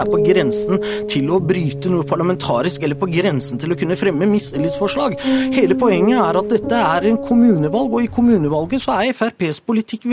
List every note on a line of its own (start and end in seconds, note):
0.00 1.38 G#3
1.38 4.52 C#3
4.55 5.23 C#4
5.23 5.91 C4
5.91 6.61 G#3
6.62 8.02 C#4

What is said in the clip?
er på grensen til å bryte noe parlamentarisk eller på grensen til å kunne fremme mistillitsforslag. Hele poenget er at dette er en kommunevalg, og i kommunevalget så er FrPs politikk